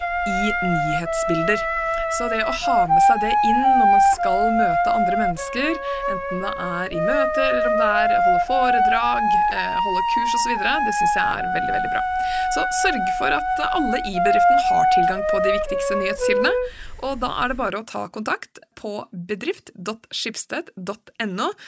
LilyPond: \new Staff \with { instrumentName = "flute" } { \time 4/4 \tempo 4 = 115 f''2 e''2~ | e''4 f''8 g''8 gis''4 g''4 | f''2~ f''16 cis''4.~ cis''16~ | cis''4~ cis''16 dis''2 f''8.~ |
f''16 fis''4 gis''4 ais''4.~ ais''16~ | ais''16 gis''4. fis''2~ fis''16~ | fis''2. f''4 | fis''4 dis''4 cis''4 b'4 | }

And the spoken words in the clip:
i nyhetsbilder. Så det å ha med seg det inn når man skal møte andre mennesker, enten det er i møter eller om det er holde foredrag, eh, holde kurs osv., det syns jeg er veldig veldig bra. Så sørg for at alle i bedriften har tilgang på de viktigste nyhetskildene, og da er det bare å ta kontakt på bedrift.skipsted.no,